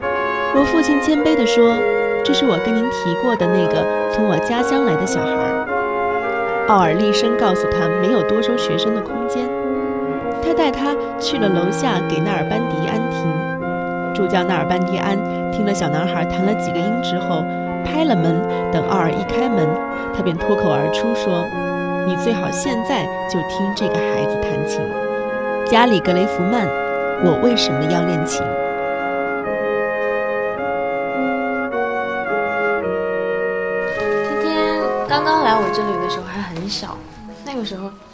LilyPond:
<<
  \new Staff \with { instrumentName = "trumpet" } { \time 4/4 \tempo 4 = 53 cis''8 dis''8 f''4 fis''8 ais''8 gis''4 | fis''4 f''4 dis''2 | f''2 g''2 | f''1~ |
f''2 gis''2 | ais''4 gis''2 f''4 | fis''4 f''4 dis''4 f''4 | fis''8 f''8 dis''2 cis''4 | }
  \new Staff \with { instrumentName = "horn" } { \time 4/4 gis'4 cis''2 c''4 | ais'4 gis'8 ais'8 c''2 | gis'4 ais'2. | gis'1 |
a'4 ais'4 c''4 cis''4~ | cis''4 c''8 ais'8 c''4 cis''4 | dis''4 cis''4 c''4 cis''4~ | cis''2~ cis''8 c''8 gis'4 | }
  \new Staff \with { instrumentName = "trombone" } { \time 4/4 f'4 ais'2 dis'4 | cis'8 dis'8 f'8 g'8 gis'2 | cis'2. c'4~ | c'1~ |
c'4 cis'4 dis'4 cis'4 | fis'4 dis'4 gis'2~ | gis'1 | fis'8 gis'8 ais'4 gis'8. fis'16 f'4 | }
  \new Staff \with { instrumentName = "tuba" } { \time 4/4 cis'8 c'8 ais8 gis8 fis4 gis4 | ais8 c'8 cis'4 gis2 | cis'8 c'8 ais4 e2 | f1~ |
f4 ais4 gis4 f4 | fis4 gis2 cis'4 | c'4 cis'4 gis4 cis'8 c'8 | ais8 gis8 fis4 gis4 cis4 | }
>>